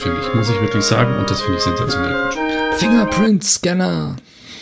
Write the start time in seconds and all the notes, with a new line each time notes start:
0.00 C#4 G#4 C#5 F5
0.21 C4
0.45 A#3 A#4
0.72 G#3
0.94 G3 D#5
1.39 G#3 G#4 C5
1.86 C#4 C#5 F5
2.11 C5
2.34 D#4 A#4 G5
2.79 G#3 C5 G#5
3.06 G5